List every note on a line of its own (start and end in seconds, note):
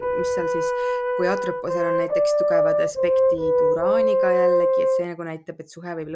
0.00 1.66 B4
1.66 2.08 C5
2.09 2.93 D5
2.95 3.37 C5
3.37 3.79 B4
3.79 5.04 C5